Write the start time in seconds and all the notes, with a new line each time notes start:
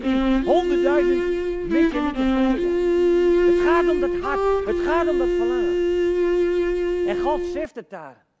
0.03 C4
0.43 F4
1.70 E4
1.93 D4
2.14 C4
2.56 F4
4.22 G4
4.67 F4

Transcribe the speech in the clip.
die honderdduizend je niet te strijden. Het gaat om dat hart, het gaat om dat verlangen. En God zift het daar.